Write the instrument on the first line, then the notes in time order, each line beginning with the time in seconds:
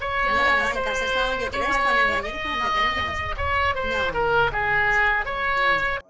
oboe
0.00 C#5
0.75 C5
1.52 C#5
2.22 D#5
3.37 C#5
3.75 C5
4.13 A#4
4.52 G#4
5.25 C#5